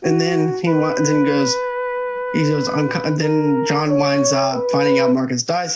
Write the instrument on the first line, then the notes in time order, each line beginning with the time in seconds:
horn
0.02 F#4
0.65 B4
3.21 A#4
3.87 C#5
4.52 B4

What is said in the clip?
And then he then goes. He goes. then John winds up finding out Marcus dies.